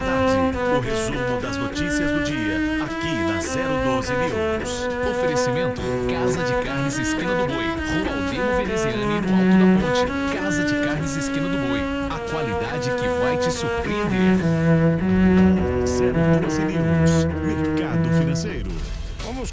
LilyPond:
\new Staff \with { instrumentName = "cello" } { \time 4/4 \tempo 4 = 104 c'4 b8 a8 b8 cis'8 d'4 | dis'4 e'4 c'4 b8 a8 | b2 b,4 b8 cis'8 | dis'8 b8 e'8 dis'8 cis'8 b8 a8 gis8 |
fis4 b8 cis'8 d'4 cis'4~ | cis'4 ais4 b4. ais8 | gis8 fis8 e4 fis4 b,4 | e8 dis8 e4 dis4 e4 | }